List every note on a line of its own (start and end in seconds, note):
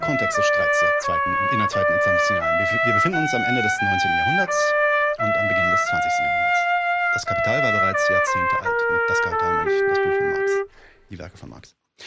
0.00 0.32 E5
0.32 1.01 D5
1.02 1.71 C#5
1.72 2.41 D5
2.41 3.10 E5
3.11 3.78 F#5
3.78 4.47 G5
4.47 5.16 D5
5.18 5.85 E5
5.85 7.23 F5
7.25 7.93 E5
7.93 8.27 D5
8.27 8.61 C5
8.64 9.30 A#4
9.30 9.65 A4
9.65 10.68 G4